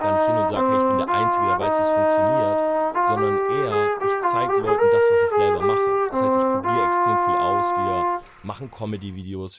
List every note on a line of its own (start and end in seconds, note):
0.00 0.53 D#4
0.55 1.07 C4
1.07 1.60 F4
1.61 2.94 D#4
2.94 3.16 F4
3.16 3.69 G4
3.70 3.97 G#4
4.00 4.22 G4
4.22 4.48 F4
4.48 4.61 G4
4.66 4.78 G#4
4.78 5.30 A#4
5.30 5.57 G#4
5.59 6.11 G4
6.11 6.63 C4
6.63 8.22 F4